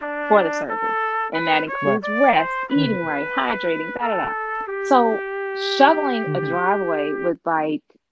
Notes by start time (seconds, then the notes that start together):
0.01 D4
0.68 A4
1.32 B4
1.67 C#5
2.02 D5
2.35 C5
2.69 B4
4.01 A4
4.67 G4